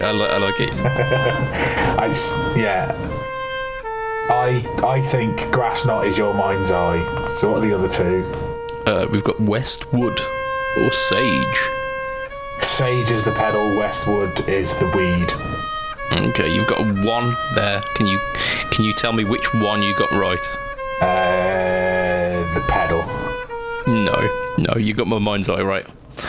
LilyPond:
\new Staff \with { instrumentName = "oboe" } { \time 4/4 \tempo 4 = 78 ais'4 c''4 ais'2 | c''4 a'4 ais'2~ | ais'1~ | ais'4 c''2. |
cis''2. c''8. cis''16 | dis''8. cis''16 c''4 dis''4 cis''4 | dis''4 cis''2 c''4 | gis'4 cis''4 b'8 ais'8 b'4 | }